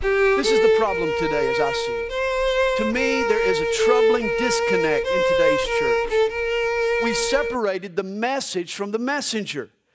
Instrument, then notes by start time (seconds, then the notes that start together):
violin
0.02 G4
0.43 A4
0.86 A#4
2.09 C5
2.94 A#4
3.77 A4
4.20 A#4
5.04 C5
5.65 A#4
6.10 A4
6.29 A#4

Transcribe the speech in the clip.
this is the problem today as I see it. To me, there is a troubling disconnect in today's church. We've separated the message from the messenger.